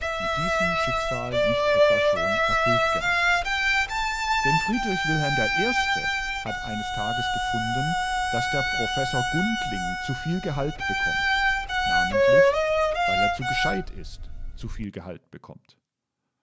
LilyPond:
\new Staff \with { instrumentName = "violin" } { \time 4/4 \tempo 4 = 139 e''2. d''4~ | d''4 e''2 f''4 | g''4 a''2 g''4~ | g''2. fis''4~ |
fis''1~ | fis''1~ | fis''4 g''2 fis''4 | cis''4 dis''4 f''4 fis''4 | }